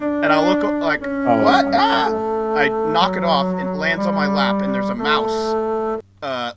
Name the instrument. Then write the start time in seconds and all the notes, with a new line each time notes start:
bassoon
0.00 D4
1.00 C#4
2.00 A3
2.99 F#3
3.95 G3
4.97 A3